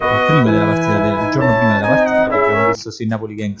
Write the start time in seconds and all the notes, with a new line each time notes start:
0.00 B3 F#4 B4 D#5
0.45 E3 E4 G#5
0.94 E4
1.16 D#4
1.36 C#4 C#5 A5
1.82 C4 D#4 D#5 G#5
2.06 F#5
2.29 C#4 E4 G#4 E5
2.52 C#4 A#4